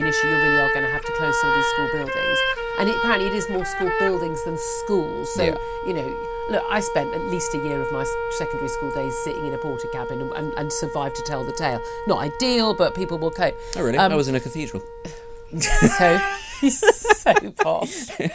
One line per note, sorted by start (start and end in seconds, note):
0.00 1.02 A4
1.03 2.06 A#4
2.07 2.56 C5
2.56 3.58 A#4
3.59 3.84 G4
3.84 4.10 A4
4.12 15.63 A#4
15.63 15.88 G#4
15.89 16.40 G4